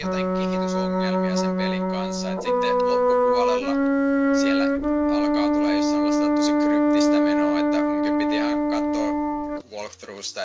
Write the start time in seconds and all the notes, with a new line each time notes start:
0.02 F#3
2.43 B3
3.60 C#4
4.81 D4